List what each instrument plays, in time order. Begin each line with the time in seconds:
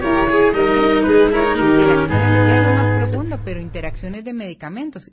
0.00 tuba E4, cello G4, violin A#4, oboe C#5
0.27 cello G#4, violin G#4
0.52 tuba G3, cello D#4, violin A#4, oboe D#5
1.02 tuba G#3, violin G#4, oboe B4
1.30 cello E4, violin A#4, oboe C#5
1.43 cello D#4
1.56 tuba D#3, violin G4, oboe A#4
1.84 cello C#4
2.08 tuba G#2, cello B3, violin D#4, oboe G#4